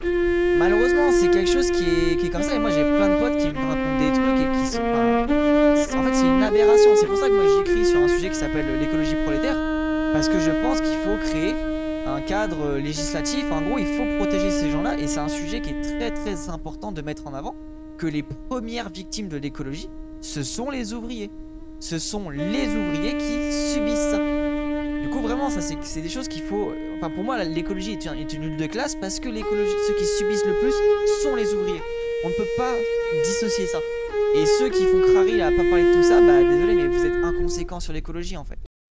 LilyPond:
\new Staff \with { instrumentName = "viola" } { \time 4/4 \tempo 4 = 51 f'2 d'4 c'4 | ais8 d'8 c'8 gis'8 g'8 f'8 dis'4~ | dis'2. d'4~ | d'2 dis'2~ |
dis'2. d'4~ | d'2 dis'2~ | dis'4 gis'2 ais'4~ | ais'4 gis'8 fis'8 f'2 | }